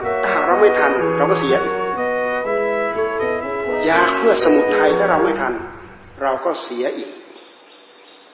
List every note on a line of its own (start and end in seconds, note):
0.00 0.48 A#3
0.00 0.97 F#4
0.00 0.47 C#5
0.00 0.51 E5
0.47 0.97 B3
0.47 1.45 B4
0.47 1.00 D#5
0.97 1.46 E3
0.97 1.46 G#4
0.97 1.96 C#5
1.46 1.95 F#3
1.46 2.45 F#4
1.46 1.95 A#4
1.95 2.44 B3
1.95 2.92 B4
1.95 2.45 D#5
2.44 2.93 G#3
2.44 3.67 E4
2.44 2.94 E5
2.94 3.18 A3
2.94 3.42 A4
2.94 3.19 C#5
3.19 3.42 B3
3.19 3.41 D#5
3.41 3.65 C#4
3.41 3.91 G#4
3.41 4.38 E5
3.65 3.89 B3
3.65 3.91 D#4
3.90 4.39 A#3
3.90 4.38 C#4
3.90 4.61 F#4
4.38 5.11 B3
4.38 4.66 B3
4.38 4.87 D#5
4.61 4.88 G#3
4.61 5.09 G#4
4.87 5.12 F3
4.87 5.36 C#5
5.11 5.39 G3
5.11 5.39 A#3
5.11 5.36 A#4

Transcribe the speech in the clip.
ถ้าเราไม่ทัน เราก็เสียอีกอยากเพื่อสมุทัยถ้าเราไม่ทันเราก็เสียอีก